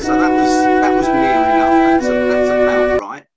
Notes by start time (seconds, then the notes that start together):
0.00 D#4 F#4 B4 F#5
1.01 E4 G5
1.99 B3 F#4 D5